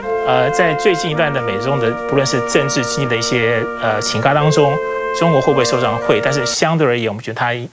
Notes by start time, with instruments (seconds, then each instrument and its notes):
0.00 tuba A3, clarinet F4, trumpet C5, flute F5
1.10 tuba A#3, trumpet A#4, flute D5
4.37 tuba A3, flute C5, trumpet C5
5.45 tuba A#3, flute D5
6.01 trumpet A#4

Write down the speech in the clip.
呃，在最近一段的美中的不论是政治经济的一些呃情况当中。中国会不会受伤？会，但是相对而言，我们觉得它